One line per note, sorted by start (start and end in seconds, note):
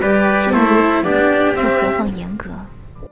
0.00 0.51 G3
0.00 0.53 G4
0.00 0.51 B4
0.00 0.53 D5
0.51 1.02 A3
0.51 1.04 E4
0.51 1.02 A4
0.51 1.03 C5
1.02 1.54 B3
1.02 1.55 D4
1.02 2.07 G4
1.02 1.54 D5
1.54 2.05 C4
1.54 2.07 C4
1.54 2.07 E5